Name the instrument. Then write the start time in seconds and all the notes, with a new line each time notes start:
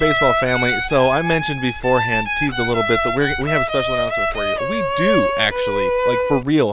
violin
0.00 E5
0.45 F#5
0.89 G#5
1.83 A5
2.25 G#5
2.51 F#5
2.73 E5
3.20 F#5
3.46 E5
3.68 D#5
4.10 E5
4.34 D#5
4.57 C#5
5.49 B4